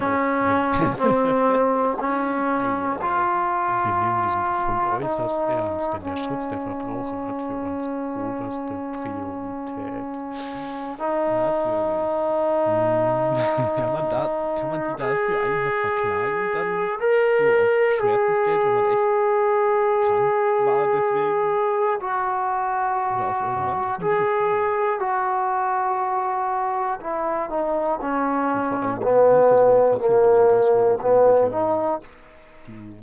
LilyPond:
\new Staff \with { instrumentName = "trombone" } { \time 4/4 \tempo 4 = 60 cis'4 c'4 cis'4 f'4~ | f'4 dis'4 cis'2~ | cis'2. dis'4~ | dis'2. gis'4~ |
gis'4 ais'4 gis'2~ | gis'2 fis'2 | gis'4 fis'2 e'8 dis'8 | cis'4 b4 ais4 b8 dis'8 | }